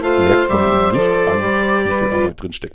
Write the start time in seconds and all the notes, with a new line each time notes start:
0.00 A3 F4 C5 F5
0.48 G3 G4 E5
0.93 F3 A4 D5
1.38 G3 G4
1.87 B4
2.11 F4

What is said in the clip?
merkt man ihnen nicht an, wie viel Arbeit drin steckt.